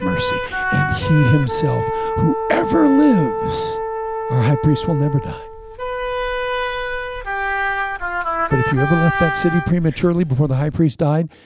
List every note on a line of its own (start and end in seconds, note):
0.00 0.49 B4
0.50 0.99 F#4
1.00 1.47 B4
1.47 5.77 A4
5.77 7.25 B4
7.25 7.98 G4
7.99 8.24 F4
8.24 8.48 E4
8.49 8.74 A4
8.76 9.74 G4